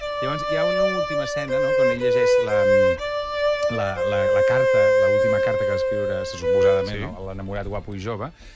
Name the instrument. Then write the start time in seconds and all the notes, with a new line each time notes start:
violin
0.00 D5
1.48 C5
1.99 B4
2.48 C5
2.99 D5
3.96 C5
6.41 B4